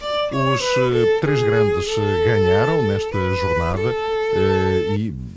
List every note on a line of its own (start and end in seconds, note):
0.00 0.31 D5
0.32 0.60 C#5
0.60 0.91 B4
0.93 1.24 A4
1.25 1.86 G#4
1.86 3.11 A4
3.11 3.74 B4
3.76 4.97 A4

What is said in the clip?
os uh, três grandes uh, ganharam nesta jornada uh, e